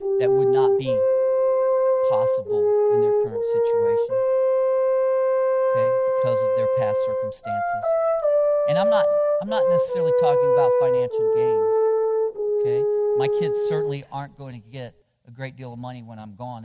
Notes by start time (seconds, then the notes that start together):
0.00 G4
0.84 C5
2.45 G#4
3.31 A#4
4.09 C5
7.43 F5
7.83 E5
8.22 D5
9.47 C5
9.88 B4
11.10 A4
12.35 G#4